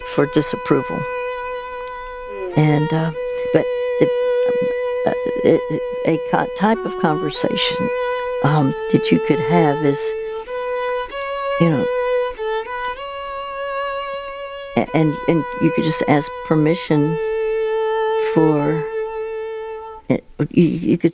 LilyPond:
\new Staff \with { instrumentName = "violin" } { \time 4/4 \tempo 4 = 96 b'1 | ais'4 b'2.~ | b'2~ b'8. fis'4 b'16~ | b'4.~ b'16 a'2~ a'16~ |
a'8. b'4 cis''4 b'4 a'16~ | a'16 b'8 cis''2. b'16~ | b'2. a'4~ | a'1 | }